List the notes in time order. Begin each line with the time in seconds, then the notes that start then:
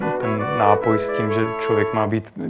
0.00 B3 D4 F#4 B4
0.21 E4 C#5
0.38 F#4 B4 D5
0.61 A3
0.80 E4 E5
0.88 G#3
1.07 D5
1.24 A3 A4 C#5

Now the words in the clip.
ten nápoj s tím, že člověk má být,